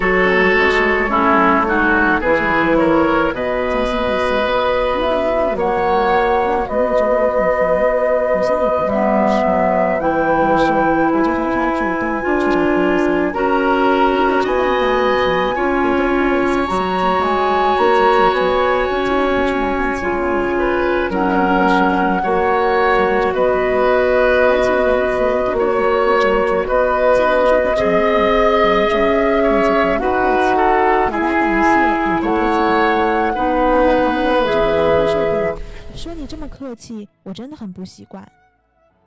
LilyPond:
<<
  \new Staff \with { instrumentName = "flute" } { \time 4/4 \tempo 4 = 54 cis''2 b'8 cis''8 dis''4~ | dis''8 e''8 fis''4 dis''2 | e''4 g''4 gis''2 | ais''4 gis''2 ais''8 gis''8 |
ais''8 gis''2~ gis''8 fis''4~ | fis''4 dis''2 cis''4 | dis''2 e''4 fis''4 | gis''4 fis''2 e''4 | }
  \new Staff \with { instrumentName = "oboe" } { \time 4/4 a'4 e'8 fis'8 gis'8 ais'8 b'4~ | b'4 cis''4 b'2~ | b'1 | ais'4 dis''4 cis''2~ |
cis''2~ cis''8 b'8 ais'4 | cis''4 b'2 cis''4 | b'4 dis''4. cis''8 b'8 a'8 | gis'4 cis''4 b'2 | }
  \new Staff \with { instrumentName = "clarinet" } { \time 4/4 fis'4 cis'8 dis'8 e'4 fis'4~ | fis'1 | b4 e'2 f'4 | fis'2 f'4 fis'4~ |
fis'2 f'4 cis'4 | fis'1~ | fis'4 gis'2 fis'4 | e'2 dis'4 gis'4 | }
  \new Staff \with { instrumentName = "bassoon" } { \time 4/4 fis8 gis8 a4 e4 b,4 | b4 ais4 b2 | g8 fis8 e4 e'4 d'4 | cis'4 b4 cis'4 fis8 gis8 |
ais8 b8 cis'4 cis4 fis4 | ais4 b2 ais4 | b4 c'4 cis'4 dis'4 | e'4 a4 b4 e4 | }
>>